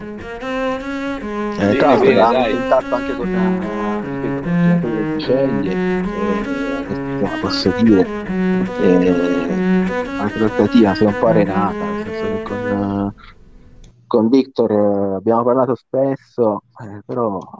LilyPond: \new Staff \with { instrumentName = "cello" } { \time 4/4 \tempo 4 = 149 gis8 ais8 c'4 cis'4 gis4 | cis'4 ais4 c'4 cis'4 | fis4 gis4 cis4 f4 | dis4 cis4 fis4 gis4 |
cis'4 cis4 dis'8 cis'8 b8 ais8 | gis8 fis4 b4 cis'4 fis8~ | fis8 b8 cis'8 dis'8 b8 cis'8 dis'8 b8 | e8 fis8 gis4 a4 b4 | }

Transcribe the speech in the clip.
Eh, tra l'altro abbiamo tentato anche con, uh, ripeto, con il giocatore del Biceglie, eh, questo posso dire, eh, la trattativa si è un po' arenata, nel senso che con, uh, con Victor abbiamo parlato spesso, eh, però